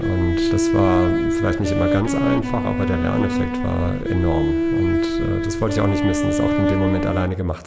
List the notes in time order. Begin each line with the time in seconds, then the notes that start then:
0.00 E4
1.63 D4
2.05 C#4
2.42 B3
4.04 E4
5.66 D4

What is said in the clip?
Und das war vielleicht nicht immer ganz einfach, aber der Lerneffekt war enorm. Und äh, das wollte ich auch nicht missen, das auch in dem Moment alleine gemacht